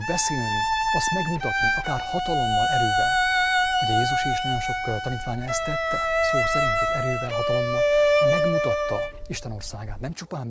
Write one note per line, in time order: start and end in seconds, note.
0.00 1.36 A5
1.40 1.83 G5
1.83 5.47 F#5
5.47 7.29 E5
7.29 9.11 D5